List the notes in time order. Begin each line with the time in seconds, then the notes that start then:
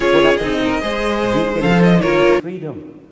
0.00 C#4 F4 G#4 C#5
0.37 C4 D#4 D#5
0.64 A#4
0.81 G#3 G#4 C5
1.60 F3 A4 F5
1.83 D#5
2.01 A#3 F4 A#4 C#5